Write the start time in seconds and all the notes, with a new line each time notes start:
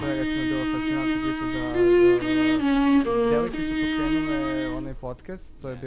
0.00 D#4
1.74 F4
2.21 D#4
2.59 C#4
3.05 A#3
3.53 D#4